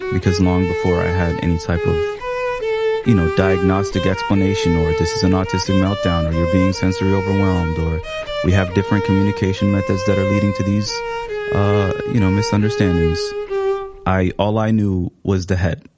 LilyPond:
\new Staff \with { instrumentName = "violin" } { \time 4/4 \tempo 4 = 138 fis'8 gis'8 a'2. | gis'4 b'4 a'4 g'4~ | g'4 c''8 ais'8 a'2~ | a'8 ais'8 c''8 d''4 c''4 ais'8~ |
ais'2~ ais'8 dis''8 d''8 dis''8 | ais'2 c''2~ | c''4 ais'4 gis'2 | ais'4 gis'2 g'4 | }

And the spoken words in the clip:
Because long before I had any type of, you know, diagnostic explanation or this is an autistic meltdown or you're being sensory overwhelmed or we have different communication methods that are leading to these, uh, you know, misunderstandings. I, all I knew was the head.